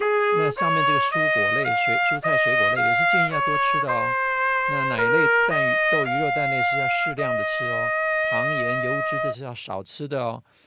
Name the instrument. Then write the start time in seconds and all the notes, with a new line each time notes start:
trumpet
0.00 G#4
0.56 C#5
1.11 D#5
1.64 F5
2.22 D#5
2.75 F5
3.31 C#5
3.87 C5
4.97 A#4
5.49 D#5
6.05 F5
7.18 D#5